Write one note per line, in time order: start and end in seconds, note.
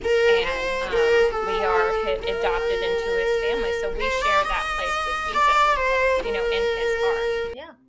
0.04 0.43 A#4
0.43 0.87 C5
0.92 1.31 A#4
1.31 2.20 A4
2.22 4.00 A#4
4.00 4.21 C5
4.21 4.43 D5
4.43 5.32 D#5
5.34 5.76 D5
5.76 6.20 C5
6.23 7.54 A#4